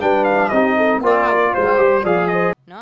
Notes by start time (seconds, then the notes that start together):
0.00 G3 D4 B4 G5
0.24 F5
0.48 C4 D#4 G4 D#5
0.76 A4
1.01 A#3 F4 A#4 D5
1.53 G#3 C5
1.76 G3 G4
2.02 F3 G#4 D5 F5
2.27 C5 D#5